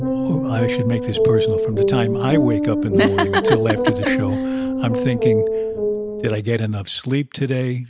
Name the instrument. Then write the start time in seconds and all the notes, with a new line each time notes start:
tuba
0.00 C4
0.56 B3
1.14 A3
1.75 G3
2.28 D4
2.90 G3
3.41 A3
3.75 B3
4.04 C4
4.89 B3
5.18 A3
5.75 G#3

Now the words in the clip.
or I should make this personal. From the time I wake up in the morning until after the show, I'm thinking, did I get enough sleep today?